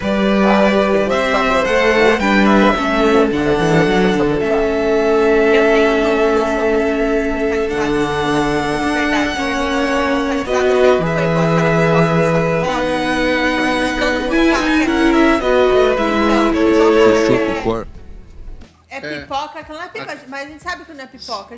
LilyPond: <<
  \new Staff \with { instrumentName = "violin" } { \time 4/4 \tempo 4 = 109 d''2 e''4 fis''4 | g''8 e''4. fis''2 | e''1~ | e''2 fis''2~ |
fis''2. dis''4 | e''2. fis''4~ | fis''2 gis''4 fis''8 e''8 | dis''4 e''4 cis''2 | }
  \new Staff \with { instrumentName = "violin" } { \time 4/4 b'2 c''2 | b'4 a'2.~ | a'1~ | a'1~ |
a'4 cis''2 b'4~ | b'1~ | b'2. ais'4 | b'2 a'2 | }
  \new Staff \with { instrumentName = "viola" } { \time 4/4 g'2. a'4 | d'4 cis'4 d'2 | cis'1~ | cis'2 d'2~ |
d'4 cis'2 fis'4 | gis'2. dis'4~ | dis'2 e'8 dis'8 e'4 | fis'4 e'2. | }
  \new Staff \with { instrumentName = "cello" } { \time 4/4 g2 c'4 a4 | g4 a4 d8 e8 fis8 d8 | a1~ | a2 d2 |
d'4 ais2 b4 | e2. b4~ | b2 e'8 dis'8 cis'4 | b8 a8 gis4 a2 | }
>>